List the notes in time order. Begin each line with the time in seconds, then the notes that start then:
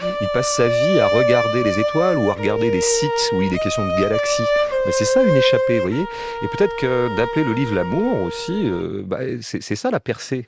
0.00 D5
2.37 A#4
3.53 D#5
4.12 D5
4.71 C5
5.91 A#4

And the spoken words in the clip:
Il passe sa vie à regarder les étoiles ou à regarder des sites où il est question de galaxies. Bah, c'est ça une échappée, vous voyez Et peut-être que d'appeler le livre L'amour aussi, euh, bah, c'est c'est ça la percée